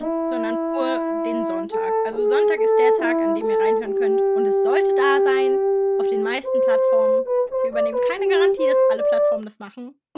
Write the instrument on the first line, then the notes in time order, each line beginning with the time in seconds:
horn
0.00 E4
1.70 A4
2.14 G#4
2.56 A4
2.98 E4
3.40 A4
3.84 G4
6.43 C5
7.25 B4
7.50 C5
7.72 D5
7.92 B4
8.16 G4
8.57 C5
8.98 D5